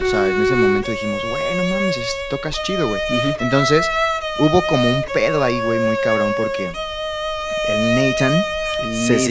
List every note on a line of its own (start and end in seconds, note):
0.00 0.83 F#4
0.83 2.52 C#5
2.53 3.37 D#5
3.38 4.21 E5
4.21 5.05 D#5
5.07 6.73 C#5
6.73 9.27 D#5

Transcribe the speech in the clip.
O sea, en ese momento dijimos, güey, no mames, es- tocas chido, güey. Entonces, hubo como un pedo ahí, güey, muy cabrón, porque el Nathan El se Nathan.